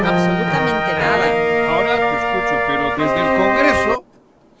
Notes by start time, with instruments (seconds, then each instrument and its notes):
0.00 double bass F3, cello A#4, trumpet D#5 G5
0.51 double bass D#3
1.00 double bass A#3, trumpet F5
2.00 trumpet D5
2.97 double bass C4, cello G4, trumpet C5 D#5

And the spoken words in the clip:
Absolutamente nada. Ahora te escucho, pero desde el Congreso